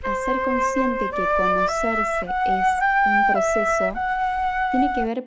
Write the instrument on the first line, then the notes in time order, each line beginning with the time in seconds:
flute
0.02 C5
1.12 D5
1.67 E5
2.26 F#5
2.80 G5
3.34 E5
3.94 F#5